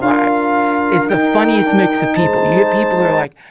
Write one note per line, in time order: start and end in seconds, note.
0.00 1.09 D4
0.00 1.06 F4
0.00 2.15 A#4
0.00 1.09 F5
1.06 1.61 D#4
1.06 2.18 D#4
1.06 2.15 G5
1.65 1.92 D4
1.92 3.25 D#4
2.15 3.25 G#3
2.15 3.25 C5
2.15 3.24 A5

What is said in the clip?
lives. It's the funniest mix of people. You get people who are like,